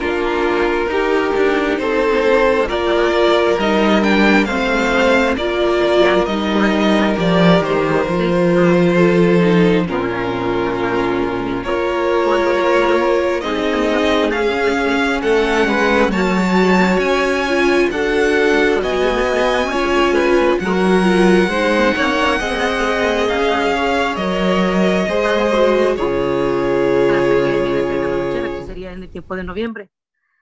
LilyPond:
<<
  \new Staff \with { instrumentName = "violin" } { \time 4/4 \tempo 4 = 67 ais'2 c''4 d''4 | dis''8 g''8 f''4 d''4 dis''4 | d''8 c''2~ c''8 ais'4~ | ais'4 cis''2 dis''4 |
f''4 fis''4 a''4 gis''4 | fis''4 gis''2 fis''4~ | fis''2 f''4 dis''4~ | dis''4 cis''2. | }
  \new Staff \with { instrumentName = "violin" } { \time 4/4 f'4 g'4 a'4 ais'4~ | ais'4 c''4 ais'2~ | ais'2 a'4 f'4~ | f'4 ais'2 gis'4~ |
gis'4 a'8 b'8 cis''2 | a'4 dis''4 cis''8 b'8 ais'4 | c''8 cis''8 dis''4. cis''4. | c''4 gis'2. | }
  \new Staff \with { instrumentName = "viola" } { \time 4/4 d'4 dis'2 f'4 | dis'8 d'8 c'4 f'4 dis'4 | g'4 f'4. dis'8 cis'4~ | cis'4 f'2 dis'4 |
cis'2 fis'4. f'8 | fis'2 f'4 fis'8 f'8 | dis'4 gis'2 ais'4 | gis'8 fis'8 f'2. | }
  \new Staff \with { instrumentName = "cello" } { \time 4/4 ais4 dis'8 d'8 c'4 ais4 | g4 a4 ais4 g4 | f8 dis8 f2 ais,4~ | ais,4 ais2 c'4 |
cis'4 a8 gis8 fis4 cis'4 | d'4 b4 cis'4 fis4 | gis8 ais8 c'4 cis'4 fis4 | gis4 cis2. | }
>>